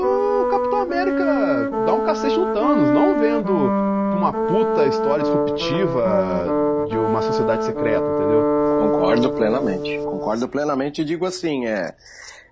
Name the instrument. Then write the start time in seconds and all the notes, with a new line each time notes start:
bassoon
0.00 B3
0.87 C#4
1.71 A3
2.59 D4
3.43 G3
4.32 A3
5.16 D3
5.58 E3
6.03 F#3
6.44 D3
6.89 A3
7.73 D3